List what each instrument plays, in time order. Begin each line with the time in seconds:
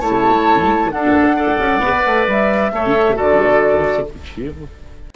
0.00 bassoon A3, clarinet E4, oboe C#5, flute A5
0.90 clarinet D4, bassoon D4, oboe A4, flute F#5
1.35 clarinet A4, oboe D5
1.58 bassoon C#4
1.78 bassoon B3, clarinet B4
2.06 bassoon A3
2.27 bassoon G3, flute E5
2.72 bassoon A3, clarinet A4, oboe C#5
3.14 clarinet F#4, oboe A4, flute D5
3.20 bassoon D3